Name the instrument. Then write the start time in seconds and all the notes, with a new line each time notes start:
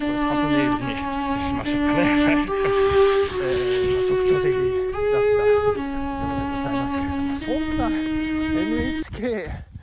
viola
0.00 D4
0.80 C#4
1.64 D4
2.47 G4
3.30 F#4
4.93 G#4
5.75 C#4
7.41 D#4